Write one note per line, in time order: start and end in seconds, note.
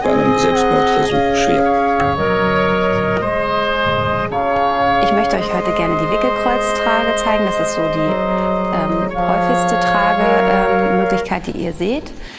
0.00 1.08 C4
0.00 2.17 G#4
0.00 1.61 D#5
0.00 0.53 G#5
0.53 1.06 F#5
1.08 2.16 C#4
1.08 2.16 F5
1.64 3.20 C#5
2.16 3.21 F#3
2.16 3.24 A#4
2.16 4.30 D#5
3.20 4.28 G#3
3.20 10.20 G#4
3.20 4.27 C5
4.29 5.36 C#3
4.29 5.38 C#5
4.29 5.35 F5
5.35 8.05 G#3
5.35 9.09 C5
5.35 9.10 D#5
8.05 9.12 F#3
9.09 11.23 C#5
9.09 11.27 F5
9.15 10.17 F3
10.17 11.24 F#3
10.17 11.28 A#4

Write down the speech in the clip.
bei einem Selbstmordversuch schwer. Ich möchte euch heute gerne die Wickelkreuztrage zeigen. Das ist so die ähm, häufigste Tragemöglichkeit, ähm, die ihr seht.